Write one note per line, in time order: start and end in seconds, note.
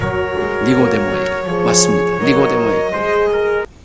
0.00 0.35 F#3
0.00 1.45 F#4
0.00 1.46 A#4
0.00 2.19 C#5
0.40 0.73 G#3
0.73 1.10 A#3
1.10 1.45 F#3
1.45 2.19 F3
1.45 2.19 G#4
1.45 2.91 C#5
2.19 2.92 F#3
2.19 2.93 A#4
2.19 3.65 D#5
2.91 3.65 G#3
2.91 3.65 G#4
2.91 3.28 C5
3.32 3.65 A#4